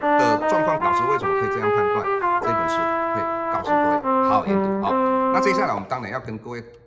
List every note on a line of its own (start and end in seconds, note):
0.01 0.40 D4
0.40 0.80 D#4
0.80 1.21 F4
1.23 1.62 G4
1.62 2.02 G#4
2.03 2.21 G4
2.21 2.41 F4
2.43 3.65 E4
3.65 4.02 D4
4.02 4.43 C4
4.46 4.86 G3
4.87 5.68 C4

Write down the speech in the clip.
的状况，老师为什么可以这样判断？这本书会告诉各位好好研读好。那接下来我们当然要跟各位